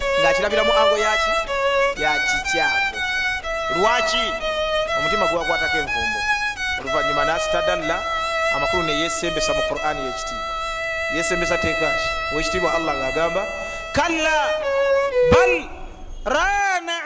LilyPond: \new Staff \with { instrumentName = "violin" } { \time 4/4 \tempo 4 = 123 cis''4 d''4 e''4 cis''4 | fis''4 g''4 fis''4 e''4~ | e''4 dis''4 e''4 fis''4 | gis''4. fis''8 e''4 dis''4 |
e''2. dis''4 | e''1~ | e''1~ | e''4 dis''4 cis''4 b'4 | }